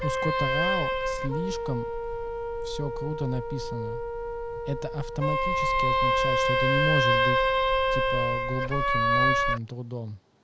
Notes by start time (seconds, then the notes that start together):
0.00 C5
1.29 A#4
5.20 C5
8.70 C#5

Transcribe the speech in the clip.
у Скотта Рау слишком все круто написано. Это автоматически означает, что это не может быть типа глубоким научным трудом.